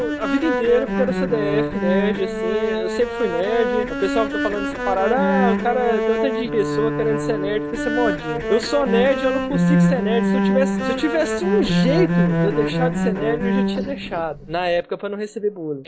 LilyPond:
\new Staff \with { instrumentName = "cello" } { \time 4/4 \tempo 4 = 139 d'8 cis'8 b8 a8 g8 fis8 d4 | g4 a2 ais4 | b4 cis'4 d'8 cis'8 b8 a8 | g4 a2 d4~ |
d2 d'4 ais8 a8 | ais8 g8 c'4 f4 g4~ | g4 c'8 ais8 a8 g8 f8 e8 | f8 e8 d8 e8 fis8 d8 g4 | }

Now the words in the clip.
a vida inteira porque era CDF, nerd, assim, eu sempre fui nerd. A pessoa fica falando essa parada, ah, o cara tem tanta de pessoa querendo ser nerd, fica ser modinha. Eu sou nerd, eu não consigo ser nerd. Se eu tivesse, se eu tivesse um jeito de eu deixar de ser nerd, eu já tinha deixado. Na época, pra não receber bullying.